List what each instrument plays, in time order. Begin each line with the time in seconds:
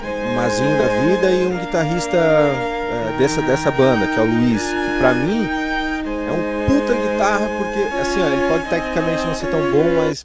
0.00 cello G#3, viola D#4, violin C5 G#5
1.51 cello A#3, viola D4, violin A#4 F5
3.01 cello D#3, viola D#4, violin G5
3.76 cello D#4
4.53 cello D4, viola F4, violin G#5
5.27 cello D#4, viola D#4, violin G5
6.04 cello G#3, violin C5 G#5
7.90 cello C#4, viola F4, violin C#5
8.62 cello C4, viola D#4, violin D#5
9.41 cello C#4, viola F4, violin C#5
9.76 violin B4